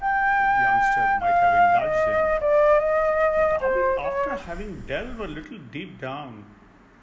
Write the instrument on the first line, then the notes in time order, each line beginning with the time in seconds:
flute
0.00 G5
1.20 F5
1.79 D#5
2.40 D5
2.79 D#5
3.60 C5
4.02 C#5